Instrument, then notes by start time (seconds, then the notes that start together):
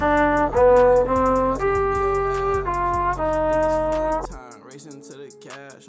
trombone
0.00 D4
0.53 B3
1.05 C4
1.59 G4
2.65 F4
3.17 D#4